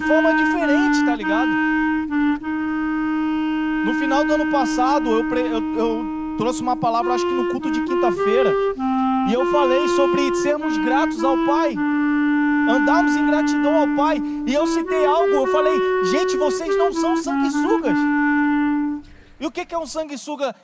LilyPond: \new Staff \with { instrumentName = "clarinet" } { \time 4/4 \tempo 4 = 101 dis'4 d'4 dis'4. d'8 | dis'1~ | dis'2.~ dis'8. f'16~ | f'8. dis'8 f'8 g'4 c'4 f'16~ |
f'4.~ f'16 dis'4 e'4 d'16~ | d'1~ | d'8 e'8 fis'8 g'8 fis'2 | g'8 e'8 cis'8 d'16 e'16 d'2 | }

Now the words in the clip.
forma diferente, tá ligado? No final do ano passado, eu, eu, eu trouxe uma palavra, acho que no culto de quinta-feira, e eu falei sobre sermos gratos ao Pai andarmos em gratidão ao Pai. E eu citei algo, eu falei, gente, vocês não são sanguessugas. E o que é um sanguessuga?